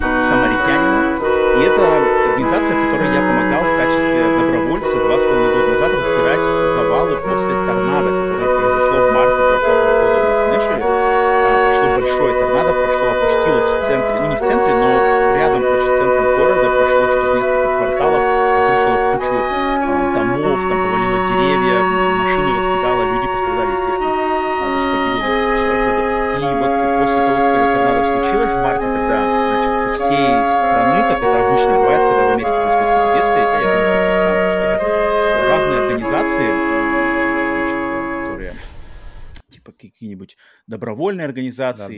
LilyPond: <<
  \new Staff \with { instrumentName = "flute" } { \time 4/4 \tempo 4 = 50 b'1~ | b'4 cis''2 dis''4 | e''4 fis''4 dis''4. e''8 | fis''4 dis''4. e''8 fis''4 |
gis''4 ais''2.~ | ais''4 gis''4 f''4. fis''8 | gis''4 f''4 fis''4 f''4 | dis''2 cis''2 | }
  \new Staff \with { instrumentName = "oboe" } { \time 4/4 fis'4 b'8 a'8 gis'2 | b'2 ais'4 b'4~ | b'4 cis''4 b'2 | cis''4 b'2 cis''4 |
dis''8 cis''2.~ cis''8 | dis''2 cis''2 | dis''4 cis''4. c''8 cis''4~ | cis''4 c''4 gis'2 | }
  \new Staff \with { instrumentName = "clarinet" } { \time 4/4 dis'8 e'8 fis'4 e'8 dis'8 e'4 | fis'4 gis'4 fis'2 | gis'4 fis'2 gis'4 | fis'1~ |
fis'8 f'8 fis'2.~ | fis'4 gis'2.~ | gis'2 fis'4 gis'4 | ais'4 gis'8 fis'8 e'2 | }
  \new Staff \with { instrumentName = "bassoon" } { \time 4/4 b,8 cis8 dis4 gis8 fis8 e4 | dis4 e4 fis4 b4 | ais8 gis8 ais4 b4 ais8 gis8 | ais4 b2 ais4 |
b16 cis'8. fis2 fis'8 f'8 | dis'8 cis'8 c'4 cis'2 | c'4 cis'8 c'8 ais4 gis4 | fis4 gis4 cis2 | }
>>